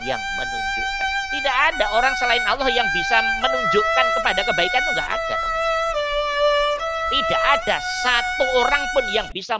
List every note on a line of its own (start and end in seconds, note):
0.00 1.69 G5
1.71 2.56 F#5
2.60 3.41 G5
3.41 4.23 E5
4.23 5.08 F#5
5.10 5.93 E5
5.93 6.78 D5
6.79 7.61 E5
7.61 9.30 F#5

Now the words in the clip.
yang menunjukkan. Tidak ada orang selain Allah yang bisa menunjukkan kepada kebaikan itu enggak ada, teman-teman. Tidak ada satu orang pun yang bisa